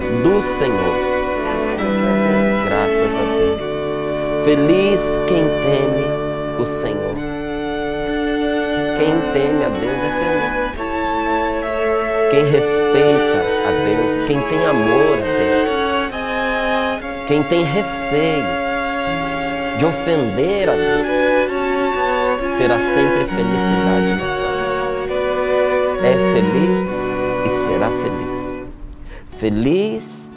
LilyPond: <<
  \new Staff \with { instrumentName = "violin" } { \time 4/4 \tempo 4 = 67 b'2 e''4. d''8~ | d''1 | fis''2. gis''4 | a''4 e''4 fis''2 |
gis''4 fis''4 gis''4 f''4~ | f''2. fis''8 gis''8 | a''4 gis''4 fis''2 | d''4 cis''8 b'2~ b'8 | }
  \new Staff \with { instrumentName = "violin" } { \time 4/4 fis'2 b'4 a'4 | fis'1 | a'2. b'4 | cis''2 d''4 b'4 |
cis''4 c''8 cis''8 dis''4 cis''4~ | cis''2. a'8 b'8 | cis''4. b'8 ais'4 cis''4 | b'4 ais'4 fis'2 | }
  \new Staff \with { instrumentName = "viola" } { \time 4/4 d'2. cis'4 | a1 | d'1 | e'4 a'2. |
gis'4 a'4 gis'2~ | gis'2. fis'4~ | fis'4 f'4 cis'4 fis'4~ | fis'2 d'2 | }
  \new Staff \with { instrumentName = "cello" } { \time 4/4 b4. a8 g4 a4 | d1~ | d4 d'4 c'4 b4 | a2 d'4 dis'4 |
e'4 dis'8 cis'8 c'4 cis'4~ | cis'2. d'4 | cis'8 b8 cis'4 fis4 ais4 | b4 fis4 b,2 | }
>>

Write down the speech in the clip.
do Senhor. Graças a Deus. Graças a Deus. Feliz quem teme o Senhor quem teme a Deus é feliz. Quem respeita a Deus, quem tem amor a Deus, quem tem receio de ofender a Deus, terá sempre felicidade na sua vida. É feliz e será feliz. Feliz